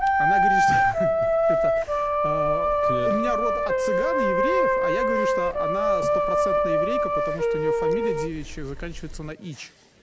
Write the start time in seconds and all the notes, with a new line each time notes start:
0.00 G5
0.92 E5
1.86 D5
3.68 C5
5.53 D5
7.37 A#4